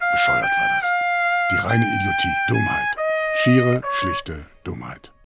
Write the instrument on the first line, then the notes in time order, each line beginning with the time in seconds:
trumpet
0.00 F5
0.42 G5
0.81 F5
1.68 G5
2.53 G#5
2.96 D#5
3.82 C#5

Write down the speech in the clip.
Bescheuert war das. Die reine Idiotie, Dummheit. Schiere, schlichte Dummheit.